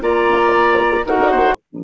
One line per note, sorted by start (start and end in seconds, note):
0.00 1.04 A#3
0.00 1.03 F4
0.00 1.05 D5
0.00 1.05 A#5
1.05 1.54 D#4
1.05 1.54 F#4
1.05 1.30 A#4
1.05 1.54 F#5
1.30 1.54 C5